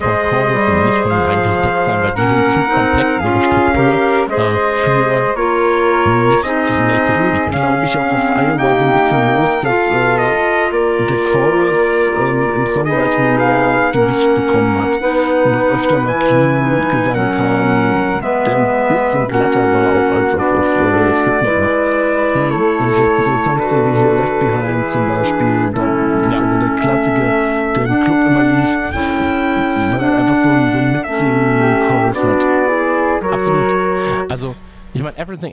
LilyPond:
<<
  \new Staff \with { instrumentName = "trumpet" } { \time 4/4 \tempo 4 = 56 dis''4 f''4 fis''4 f''4 | dis''4 cis''4 dis''4 f''4 | g''4 f''8 dis''8 d''2 | dis''8 f''8 fis''2 gis''4 |
fis''4 e''4 fis''4 d''4~ | d''4 cis''4 b'2 | a'4 e''4 fis''4 g''4 | fis''4 e''4 d''4 cis''4 | }
  \new Staff \with { instrumentName = "flute" } { \time 4/4 c''2 ais'4 gis'8 ais'8 | c''4 ais'4 gis'2 | g'8 ais'8 a'4 ais'2 | gis'4 ais'4 b'2 |
ais'4 b'4 fis'2 | b'4 a'2 gis'4 | e'4 a'2.~ | a'4. g'8 fis'8 gis'8 ais'4 | }
  \new Staff \with { instrumentName = "clarinet" } { \time 4/4 gis'2 cis'8 dis'8 f'8 g'8 | gis'4 f'4 dis'4 cis'8 c'8 | ais4 f'2. | dis'4 cis'4 dis'4 e'8 dis'8 |
cis'4 b4 cis'4 d'4 | e'2 fis'4 e'8 d'8 | cis'2 d'4 e'4 | d'4 cis'4 d'8 e'8 fis'4 | }
  \new Staff \with { instrumentName = "bassoon" } { \time 4/4 gis8 g8 f4 ais8 c'8 cis'4 | gis4 ais4 c'4 cis'4 | dis'4 f'4 ais2 | b4 ais4 b4 e4 |
fis4 gis4 ais4 b8 a8 | gis4 a4 d4 e4 | a,4 a4 d'4 cis'4 | d'4 a4 b4 fis4 | }
>>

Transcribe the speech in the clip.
vom Chorus und nicht von den eigentlichen Textzeilen, weil die sind zu komplex in ihrer Struktur äh, für nicht Native ging, Speaker. glaube ich, auch auf Iowa so ein bisschen los, dass äh, der Chorus ähm, im Songwriting mehr Gewicht bekommen hat und auch öfter mal clean Gesang kam, der ein bisschen glatter war auch als auf, auf äh, Slipknot noch. Mhm. Wenn ich jetzt äh, Songs sehe wie hier Left Behind zum Beispiel, da das Ja. ist ja so der Klassiker, der im Club immer lief, weil er einfach so ein so ein Mitsingen-Chorus hat. Absolut. Also, ich meine, Everything